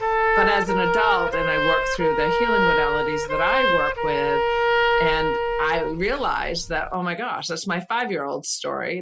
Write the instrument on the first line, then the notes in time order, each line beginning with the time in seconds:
oboe
0.00 A4
0.67 A#4
1.31 C5
1.98 A#4
3.28 C5
3.96 A#4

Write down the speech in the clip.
But as an adult, and I work through the healing modalities that I work with, and I realized that, oh my gosh, that's my five year old story.